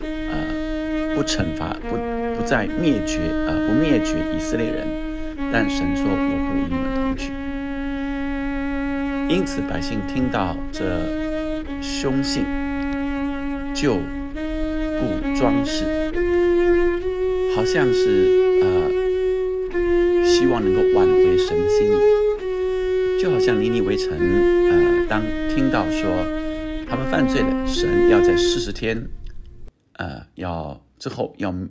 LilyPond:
\new Staff \with { instrumentName = "viola" } { \time 4/4 \tempo 4 = 67 dis'2 ais4 dis'4~ | dis'2 cis'4. c'8 | cis'1 | dis'4 cis'2. |
dis'4 cis'8 dis'8 f'4 fis'4~ | fis'2 f'4 fis'4 | gis'4 fis'2 f'4 | dis'2 c'4 f'4 | }